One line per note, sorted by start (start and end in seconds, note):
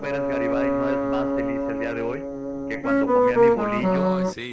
0.00 2.80 C#3
2.82 3.06 C#4
3.06 3.31 B3
3.34 3.56 A#3
3.56 3.81 G#3
3.81 4.32 F#3